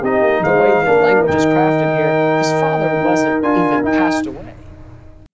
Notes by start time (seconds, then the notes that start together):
0.00 C4 D#4 G4 D#5
0.21 A#3
0.43 G#3 C5 F5
0.85 A#3 D4 A#4
1.26 D#3 D#4 G5
3.00 D#4
3.42 D4 F4 G#5
3.82 D#4 G5